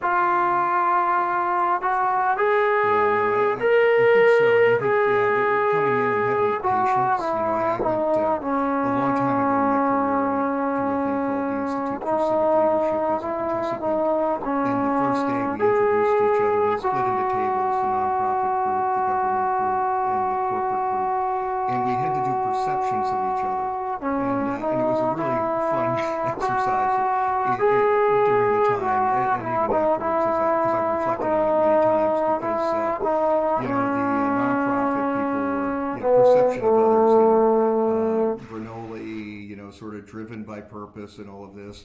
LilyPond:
\new Staff \with { instrumentName = "trombone" } { \time 4/4 \tempo 4 = 50 f'4. fis'8 gis'4 ais'4 | gis'4. fis'8 e'8 dis'8 cis'4~ | cis'2 dis'4 e'8 dis'8 | cis'4 gis'4 fis'2~ |
fis'1 | cis'8 dis'8 e'4 fis'4 gis'4 | fis'8 e'16 dis'16 e'4 dis'4 e'8 dis'8 | cis'2 b8 a4. | }